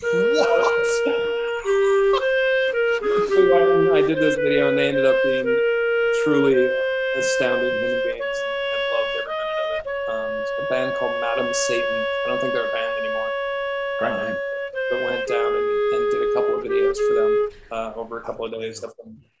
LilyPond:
\new Staff \with { instrumentName = "clarinet" } { \time 4/4 \tempo 4 = 110 ais'2. g'4 | c''4 ais'8 gis'8 g'4. c''8 | b'4 c''4 ais'2 | c''2. cis''4~ |
cis''4 dis''4 cis''2~ | cis''1~ | cis''2. c''4 | gis'2~ gis'8 g'8 gis'4 | }